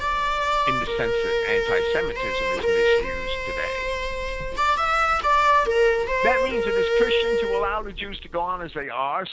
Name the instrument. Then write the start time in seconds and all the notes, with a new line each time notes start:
viola
0.00 D5
0.86 A#4
2.15 C5
2.62 A#4
3.03 C5
4.56 D5
4.77 E5
5.23 D5
5.65 A#4
6.07 C5
6.50 A#4